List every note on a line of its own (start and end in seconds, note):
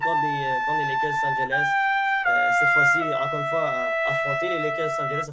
0.00 1.50 A5
1.50 2.24 G5
2.24 3.00 F5
3.00 5.28 E5